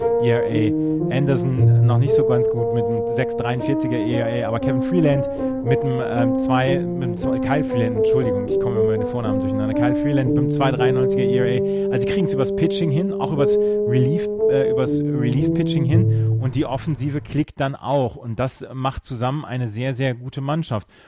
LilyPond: \new Staff \with { instrumentName = "tuba" } { \time 4/4 \tempo 4 = 117 ais4 dis4 f4 ais,4 | a4 ais2 dis'4 | cis'4 c'4 cis'8 c'8 ais4 | c'4 f4 c'4 b8 a8 |
b8 g8 a8 b8 c'4 d'4 | d4 g2.~ | g2 gis2 | a4 d4 e4 a,4 | }